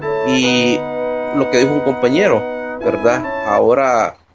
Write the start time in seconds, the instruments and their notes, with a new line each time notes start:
0.00 tuba A3, trombone E4, horn C#5, trumpet A5
0.39 tuba B3, trombone D#4, horn B4, trumpet F#5
2.80 tuba E4, trombone E4, trumpet G#5
3.01 tuba D#4
3.20 tuba C#4, horn C#5, trumpet A5